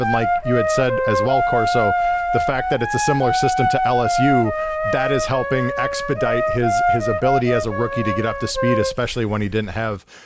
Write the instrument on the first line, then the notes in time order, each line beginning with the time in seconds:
flute
0.00 G5
0.20 F5
0.42 D#5
0.87 C5
1.27 F5
2.53 F#5
2.76 G#5
3.18 F#5
4.02 F5
4.44 D#5
5.31 C#5
6.15 D#5
6.61 F5
6.99 D#5
7.21 F5
7.44 D#5
7.69 C#5
8.54 C5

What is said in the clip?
And like you had said as well, Corso, the fact that it's a similar system to LSU, that is helping expedite his his ability as a rookie to get up to speed, especially when he didn't have